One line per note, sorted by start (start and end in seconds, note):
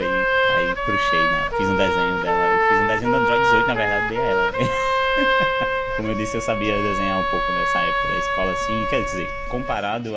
0.00 0.75 C5
0.75 1.50 C#5
1.51 2.26 A#4
2.26 3.01 A4
3.03 3.74 A#4
3.74 4.11 G#4
4.14 4.51 A#4
4.52 6.02 C5
6.03 9.77 C#5